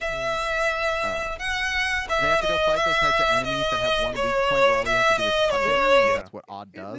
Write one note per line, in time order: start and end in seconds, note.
0.00 1.38 E5
1.38 2.07 F#5
2.09 2.41 E5
2.41 2.76 D#5
2.76 3.43 E5
3.43 4.12 D#5
4.15 4.84 C#5
4.85 5.18 E5
5.18 5.50 D#5
5.50 6.18 C#5